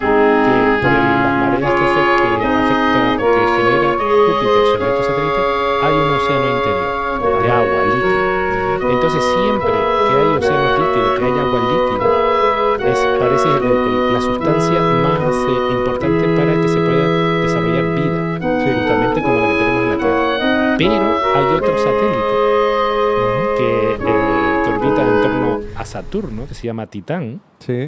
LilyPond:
<<
  \new Staff \with { instrumentName = "oboe" } { \time 4/4 \tempo 4 = 75 gis'2 cis''4 dis''4 | cis''4 dis''4 f''2~ | f''4 cis''2 dis''4 | e''4 fis''8 e''8 dis''4 e''4 |
fis''8 e''8 dis''4 e''4 dis''4 | e''2. fis''4 | gis''4 fis''4 e''4 dis''4~ | dis''2 cis''4 b'4 | }
  \new Staff \with { instrumentName = "saxophone" } { \time 4/4 dis'4 f'4 gis'2 | ais'8 cis''4 c''8 cis''2~ | cis''2 ais'4 b'4~ | b'4 cis''4 b'2 |
cis''4 b'2.~ | b'2.~ b'8 a'8 | gis'4 cis''8 dis''8 gis'8 ais'8 c''4~ | c''2 gis'2 | }
  \new Staff \with { instrumentName = "clarinet" } { \time 4/4 c'4 cis'4 f'4 dis'4 | f'4 gis'2.~ | gis'4 fis'2. | gis'4 fis'2 gis'4 |
fis'2 gis'4 fis'4 | gis'2. dis'4 | e'4. dis'8 e'8 fis'8 gis'4~ | gis'2 e'4 dis'4 | }
  \new Staff \with { instrumentName = "tuba" } { \time 4/4 gis4 cis4 cis'4 c'4 | ais4 gis4 cis'2~ | cis'4 ais4 fis4 b4 | ais8 gis8 ais4 b4 ais8 gis8 |
ais4 b4 e4 b4 | e2. b4 | cis'4 ais8 c'8 cis'4 gis4~ | gis2 cis'4 gis4 | }
>>